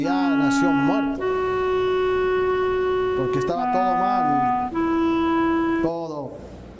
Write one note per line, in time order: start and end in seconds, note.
0.00 1.18 C#4
1.18 3.53 F#4
3.53 4.71 B3
4.71 5.89 E4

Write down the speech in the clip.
ya nació muerto, porque estaba todo mal y todo